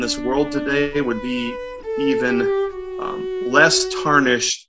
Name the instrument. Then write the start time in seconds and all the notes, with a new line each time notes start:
viola
0.00 D4
0.91 B4
1.83 A4
2.26 G4
2.70 F#4